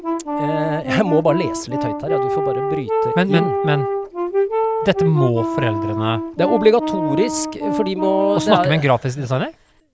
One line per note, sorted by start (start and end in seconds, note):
0.00 0.20 E4
0.23 0.83 D4
0.83 1.02 C4
1.02 1.22 D4
1.22 1.63 E4
1.66 2.04 D4
2.04 2.85 G4
2.85 3.25 A4
3.25 4.07 G4
4.10 4.30 F4
4.30 4.47 G4
4.47 4.88 A4
4.92 5.11 G4
5.11 5.31 F4
5.31 6.33 E4
6.33 6.74 D4
6.74 7.56 D#4
7.56 7.93 D4
7.93 8.75 D#4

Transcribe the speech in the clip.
Eh, jeg må bare lese litt høyt her. Ja. Du får bare bryte Men, men, inn. men dette må foreldrene Det er obligatorisk, for de må Å snakke er- med en grafisk designer?